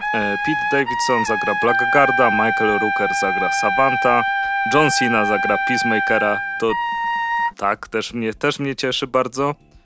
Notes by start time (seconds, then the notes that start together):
0.00 G#5
0.85 A#5
1.25 G#5
1.67 G5
6.68 A#5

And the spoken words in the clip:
E, Pete Davidson zagra Blackguarda, Michael Rooker zagra Savanta, John Cena zagra Peacemakera, to Tak, też mnie, też mnie cieszy bardzo.